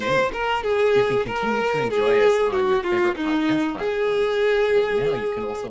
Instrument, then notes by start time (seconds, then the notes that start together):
violin
0.00 C5
0.32 A#4
0.63 G#4
1.27 A#4
1.90 G#4
2.52 F#4
2.83 F4
3.16 D#4
3.78 G#4